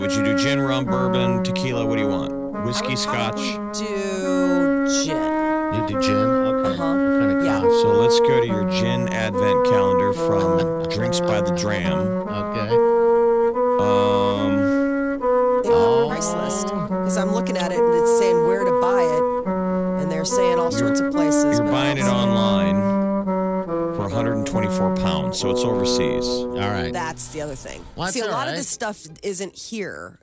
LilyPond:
\new Staff \with { instrumentName = "bassoon" } { \time 4/4 \tempo 4 = 71 cis'4 fis4 cis4 gis4~ | gis4 cis'4 dis'4 c'4 | cis'4 ais4 fis4 b4 | e4 f4 fis8 gis8 ais4 |
b4 cis'4 b8 ais8 gis4 | fis4 ais4 b4 fis4 | b8 cis'8 d'4 g4. fis8 | e8 cis8 fis4 b,2 | }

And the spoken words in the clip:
Would you do gin, rum, bourbon, tequila? What do you want? I Whiskey, would scotch. probably do gin. You do gin? Okay. Uh-huh. What kind of Yeah. cost? So let's go to your gin advent calendar from Drinks by the Dram. Okay. Um, They don't have a price list Oh. because I'm looking at it and it's saying where to buy it, and they're saying all You're- sorts of places. you're but buying don't it online for 124 pounds, so it's overseas. All right. That's the other thing. Well, that's See, a all lot of this stuff isn't here.